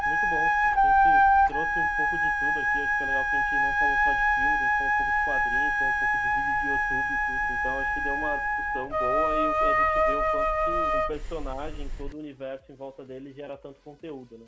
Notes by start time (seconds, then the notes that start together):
0.00 G#5
0.75 G5
1.51 G#5
8.90 D#5